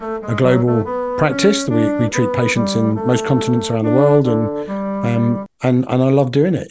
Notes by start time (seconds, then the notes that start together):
0.00 A3
0.22 G#3
0.42 F#3
0.66 A3
0.84 B3
1.28 C#4
1.68 D4
2.12 B3
2.54 G3
2.94 A3
3.82 D4
4.23 D3
4.66 G3